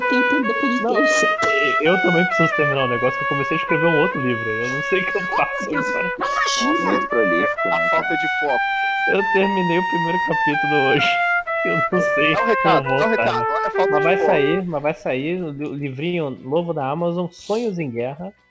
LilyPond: \new Staff \with { instrumentName = "trumpet" } { \time 4/4 \tempo 4 = 131 b'4 cis''4 dis''4 e''4 | fis''4 e''8 d''8 cis''2 | b'4 cis''2.~ | cis''8 b'4 cis''2 d''8~ |
d''8 e''4 fis''4 g''4. | a''8 ais''2 a''8 g''4 | f''4 e''4 d''4 c''4 | b'4 a'4 g'2 | }